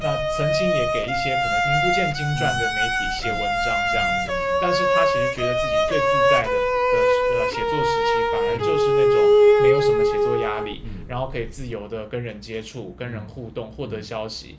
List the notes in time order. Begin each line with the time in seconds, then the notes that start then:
0.00 D#5
1.07 F5
2.14 F#5
3.22 F5
4.28 C#5
5.38 D#5
5.90 C#5
6.44 B4
7.52 A#4
8.58 G#4